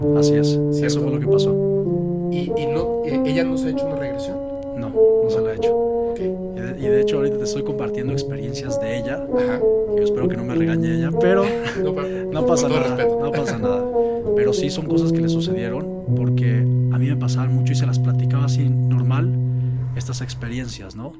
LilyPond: \new Staff \with { instrumentName = "tuba" } { \time 4/4 \tempo 4 = 97 d2 g4 f4 | ais4 c'4 cis'2 | a4 ais4 fis4 gis4~ | gis4 cis4 cis'4 b8 a8 |
gis8 fis8 e4 ais4 fis4 | b4 ais4 b8 ais8 gis8 fis8 | e4 fis4 b,2~ | b,1 | }